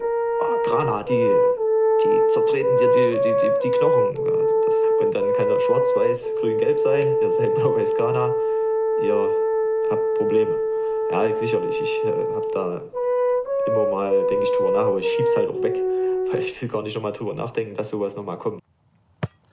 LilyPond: \new Staff \with { instrumentName = "horn" } { \time 4/4 \tempo 4 = 116 ais'2 b'4 a'4~ | a'4 b'4 cis''4 b'4 | a'2 b'2 | a'1~ |
a'1~ | a'1~ | a'4 b'4 cis''4 b'4~ | b'4 ais'4 fis'2 | }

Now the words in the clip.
oh, Grana, die, die zertreten dir die, die, die, die Knochen. Ja, das, und dann kann er schwarz, weiß, grün, gelb sein, ihr seid blau-weiß Grana, ihr habt Probleme. Ja, sicherlich, ich äh, habe da immer mal, denke ich, drüber nach, aber ich schieb's halt auch weg, weil ich will gar nicht nochmal drüber nachdenken, dass sowas nochmal kommt.